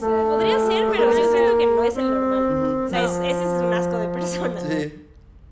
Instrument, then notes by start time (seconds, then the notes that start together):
bassoon
0.00 A3
0.96 A#3
1.94 C4
2.90 F3